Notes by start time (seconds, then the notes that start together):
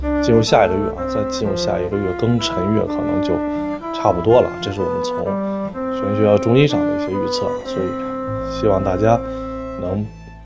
0.02 D4
0.46 A3
0.96 C4
1.43 F3
1.90 F4
2.38 E4
2.85 D4
3.80 E4
4.28 F4
4.76 B3
5.24 G3
5.72 C4
6.68 D4
7.10 B3
7.63 C4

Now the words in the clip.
进入下一个月啊，再进入下一个月庚辰月，可能就差不多了。这是我们从玄学中医上的一些预测，所以希望大家能。